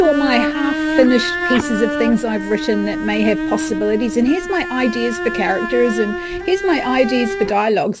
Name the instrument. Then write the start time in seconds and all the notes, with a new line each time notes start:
cello
0.00 D4
0.51 D#4
1.05 F4
1.59 D4
2.12 D#4
4.26 F4
6.40 G4